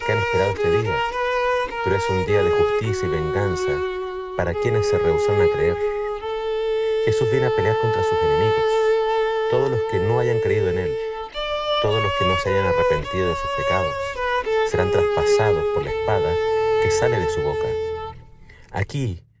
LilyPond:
\new Staff \with { instrumentName = "violin" } { \time 4/4 \tempo 4 = 106 ais'4 gis'8 ais'8 b'4 ais'4 | gis'4 fis'2. | gis'2. a'4~ | a'1~ |
a'1 | d''4 cis''4 b'4 cis''4~ | cis''4 b'8 a'8 gis'2 | a'1 | }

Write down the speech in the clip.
que han esperado este día, pero es un día de justicia y venganza para quienes se rehusaron a creer. Jesús viene a pelear contra sus enemigos, todos los que no hayan creído en Él, todos los que no se hayan arrepentido de sus pecados, serán traspasados por la espada que sale de su boca. Aquí